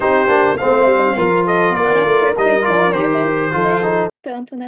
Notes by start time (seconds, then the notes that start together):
0.00 C4 D#4 G4 C5
0.27 A#3 D4
0.57 A3 C4 C5 F5
0.85 G3
1.16 F3 F4 A#4
1.45 A4 D#5
1.75 A#3 A#4 D5
2.04 A3
2.37 G3 D#4 D#5
2.62 F3 F4 D5
2.92 D#3 G4 C5
3.51 F3 F4 A4
3.83 D#4